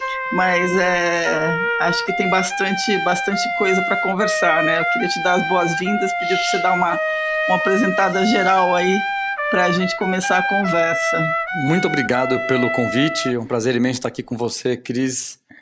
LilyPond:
\new Staff \with { instrumentName = "trumpet" } { \time 4/4 \tempo 4 = 144 c''2. ais'4~ | ais'4 f''4 g''2 | f''2 dis''4. f''8 | g''2 f''2~ |
f''8 dis''2. f''8~ | f''8 g''2 d''4 e''8 | fis''8 g''4 e''2 fis''8~ | fis''4 e''2. | }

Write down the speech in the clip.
mas é, acho que tem bastante, bastante coisa para conversar, né? Eu queria te dar as boas-vindas, pedir para você dar uma, uma apresentada geral aí para a gente começar a conversa. Muito obrigado pelo convite, é um prazer imenso estar aqui com você, Cris